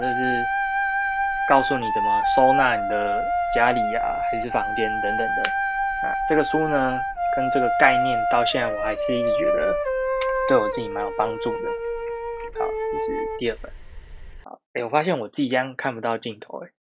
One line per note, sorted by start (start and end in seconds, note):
0.00 1.79 G5
1.80 2.22 A5
2.22 2.67 G5
2.68 4.47 F5
4.47 7.15 G5
7.15 8.50 F5
8.50 8.94 D#5
8.95 9.84 D5
9.84 10.72 C5
10.72 12.51 A#4
12.54 13.44 A4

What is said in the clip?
这是告诉你怎么收纳你的家里啊，还是房间等等的。啊，这个书呢，跟这个概念到现在我还是一直觉得。对我自己蛮有帮助的。好，这是第二本。好，哎，我发现我自己这样看不到镜头，哎，